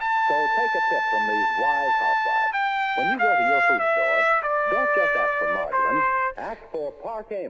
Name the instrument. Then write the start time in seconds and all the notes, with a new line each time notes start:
trumpet
0.00 A5
2.53 G5
3.18 F5
3.79 E5
4.42 D5
5.72 C5